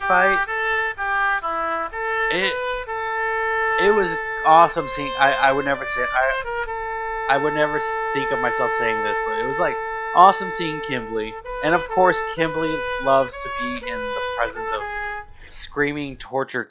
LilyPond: \new Staff \with { instrumentName = "oboe" } { \time 4/4 \tempo 4 = 126 g'4 a'4 g'4 e'4 | a'4 b'4 a'2~ | a'2 c''2 | d''4 c''8 ais'8 a'2~ |
a'1~ | a'1 | b'4 a'4 b'2 | cis''4 b'4. a'8 gis'4 | }